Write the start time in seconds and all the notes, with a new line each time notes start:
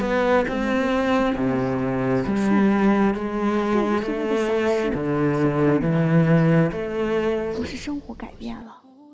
0.00 B3
0.48 C4
1.35 C3
2.26 G3
3.14 G#3
4.02 A3
4.93 D3
5.81 E3
6.72 A3